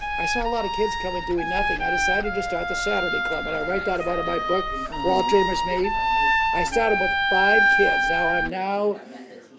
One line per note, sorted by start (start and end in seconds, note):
0.00 0.44 G#5
0.44 1.34 A#5
1.37 1.79 G#5
1.79 2.23 G5
2.23 3.99 F5
3.99 4.88 D#5
4.91 5.81 A#5
5.83 6.71 A5
6.71 8.50 G5